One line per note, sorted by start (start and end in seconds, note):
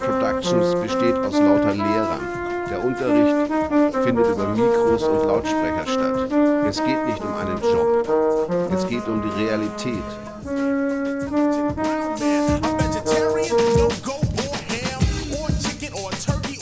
0.00 0.42 C4
0.43 0.86 F3
0.86 1.30 C4
1.31 1.74 D4
1.77 2.17 E4
2.17 3.04 F4
3.05 3.49 D4
3.49 3.69 D#4
3.69 3.91 D4
3.92 4.14 C4
4.14 4.36 A#3
4.36 4.56 G#3
4.56 4.99 A#3
4.99 5.42 D#3
5.42 5.85 D#4
5.85 6.28 C4
6.29 6.73 D4
6.75 7.19 D#4
7.19 7.60 G#3
7.60 8.04 A#3
8.06 8.47 D#3
8.47 8.69 F3
8.69 8.90 F#3
8.91 10.43 G#3
10.43 11.30 C#4
11.30 11.73 D4
11.76 12.19 D#4
12.19 12.60 D4
12.60 13.03 D#4
13.04 13.47 D#3
13.48 13.92 A#3